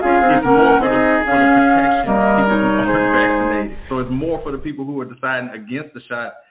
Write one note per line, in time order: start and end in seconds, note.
0.00 0.20 C#4
0.00 0.23 F4
0.00 0.41 G#4
0.00 0.41 F5
0.20 0.41 C4
0.20 0.42 D#4
0.41 0.78 A#3
0.41 0.83 C#4
0.41 0.81 A#4
0.41 0.82 F#5
0.78 1.19 C4
0.78 2.03 G#4
0.78 1.23 D#5
0.85 1.23 D#4
1.23 2.03 C#4
1.23 2.06 C#4
1.23 2.06 F5
2.03 2.86 G3
2.03 2.43 A#3
2.03 2.86 A#4
2.03 2.47 D#5
2.46 3.69 D#4
2.46 2.86 C#5
2.86 3.68 G#3
2.86 3.68 G#4
2.86 3.67 C5